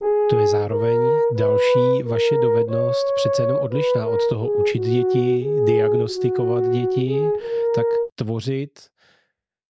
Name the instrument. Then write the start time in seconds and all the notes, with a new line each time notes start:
horn
0.01 G#4
0.70 A#4
1.35 B4
2.05 A#4
2.68 C#5
3.70 B4
4.03 A#4
4.41 G#4
4.74 F#4
5.40 G#4
6.07 F#4
7.06 G#4
7.41 A#4